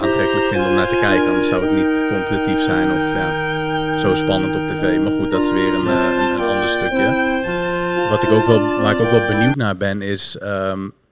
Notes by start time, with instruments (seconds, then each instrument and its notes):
0.00 tuba E4, clarinet G4 C5, violin A#5
0.53 tuba F4, clarinet F4, violin G#5
1.05 tuba D4, clarinet A#4
1.61 tuba D#4, clarinet D#4, violin G5
2.67 tuba D#3
4.78 tuba D#4
5.30 tuba D4, clarinet F4, violin A#5
5.85 tuba C4, clarinet C5, violin A5
6.37 tuba A#3, clarinet D5, violin G5
6.90 tuba C4, clarinet E4 C5
7.42 tuba F3, clarinet F4, violin A5
7.96 tuba F4
8.24 tuba E4
8.46 tuba D4, clarinet D5
8.76 tuba C4
9.02 tuba A#3, violin G5
9.29 clarinet E4
9.42 clarinet D4